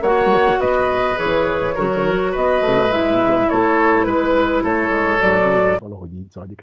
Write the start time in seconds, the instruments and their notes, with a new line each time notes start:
0.00 bassoon A#3, clarinet F#4, oboe C#5, flute F#5
0.58 bassoon B3, oboe B4, flute D#5
1.15 bassoon E3, clarinet G#4, flute C#5
1.74 bassoon F#3, clarinet F#4, oboe A#4
2.31 bassoon B3, oboe B4, flute D#5
2.61 bassoon A3
2.89 bassoon G#3, clarinet E4, flute E5
3.49 bassoon A3, oboe A4, flute C#5
4.03 bassoon G#3, flute B4, oboe B4
4.63 bassoon A3, oboe A4, flute C#5
4.89 bassoon G#3
5.18 bassoon F#3, clarinet F#4, flute D5